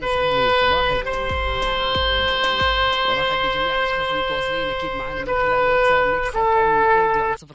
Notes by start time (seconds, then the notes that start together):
0.01 B4
1.05 C5
5.26 B4
6.33 A4